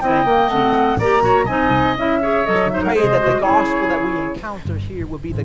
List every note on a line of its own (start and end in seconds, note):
0.00 0.24 C4
0.00 0.26 E4
0.00 0.98 D#5
0.00 0.48 G5
0.24 0.48 A#3
0.24 0.50 A#3
0.48 0.96 A3
0.48 0.99 C4
0.48 0.97 F#5
0.98 1.47 A#3
0.98 1.20 G4
0.98 1.22 D5
0.98 1.46 A#5
1.20 1.44 F#4
1.20 1.45 C#5
1.45 1.96 C4
1.45 1.97 D#4
1.45 2.18 D#5
1.45 1.95 G#5
1.96 2.45 C#4
1.96 2.21 E4
1.96 2.45 E5
2.21 2.45 G#4
2.21 2.71 C#5
2.45 2.96 F#3
2.45 2.69 A4
2.45 2.68 D#5
2.68 2.93 D#4
2.68 2.82 C5
2.68 2.81 E5
2.82 2.94 A#4
2.82 2.95 F#5
2.93 3.40 G#3
2.93 3.18 G#4
2.93 3.42 C5
2.93 3.43 D#5
3.18 3.42 F#4
3.40 4.38 C#3
3.40 4.40 E4
3.40 4.39 G#4
3.40 4.40 C#5